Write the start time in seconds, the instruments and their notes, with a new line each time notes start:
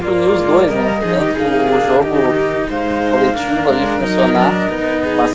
0.00 cello A#3, violin F4, flute D5
0.35 cello G#3
0.68 cello G3, violin A#4, flute D#5
1.01 cello F3 D#4, violin G#4
1.18 cello D#3, violin G4
1.33 cello A#3, violin G#4, flute F5
1.69 cello D4
2.00 cello D#3 D#4, violin G4, flute D#5
2.69 cello G#3, violin C5, flute F5
3.34 cello A#3 D4, violin A#4
3.68 cello G#3
3.99 cello F#3 D#4, flute D#5
4.38 cello D4
4.69 cello B3 D#4
5.03 violin G#4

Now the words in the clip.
que unir os dois, né? Tanto no jogo coletivo ali funcionar, mas